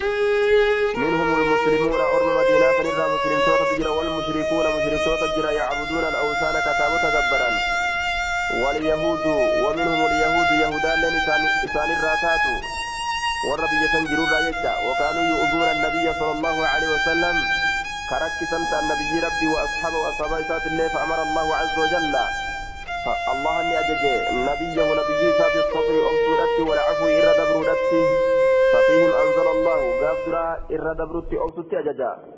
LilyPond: \new Staff \with { instrumentName = "violin" } { \time 4/4 \tempo 4 = 63 gis'4 ais'4 c''4 cis''4 | dis''2 f''2~ | f''4~ f''16 dis''4 f''4 g''8.~ | g''16 gis''4 ais''4 gis''8 fis''8 f''8.~ |
f''4~ f''16 g''4. gis''4~ gis''16~ | gis''4~ gis''16 g''2~ g''8. | f''2 d''4 ais'4 | d''4 c''2. | }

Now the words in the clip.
منهم المسلمون أرم مدينة نرى مسلم توتا تجرى والمشركون مشرك توتا تجرى يعبدون الأوثان كتابو تكبرا واليهود ومنهم اليهود يهودان لن إسان الراسات warra biyya san jirurraa jecha wakaanuu yu'uzuuna annabiyya sala allahu alaihi wasallam كركسا النبي ربي وأصحابه وأصحاب إسات الله فأمر الله عز وجل الله أني أجج نبيه نبي بالصبر أبسودت والعفو إر دبرودت ففيهم أنزل الله قاف درا إر دبرت أو ست أججا